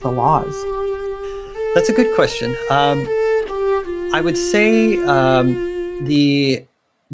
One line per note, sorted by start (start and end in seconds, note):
0.01 1.55 G4
1.55 2.29 A4
2.29 3.05 A#4
3.05 3.44 A4
3.48 3.84 G4
3.84 6.15 F4